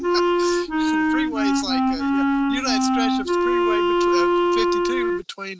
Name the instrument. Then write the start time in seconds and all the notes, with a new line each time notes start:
clarinet
0.00 F4
0.67 D#4
1.31 C#4
1.64 C4
1.96 C#4
2.63 C4
3.25 F4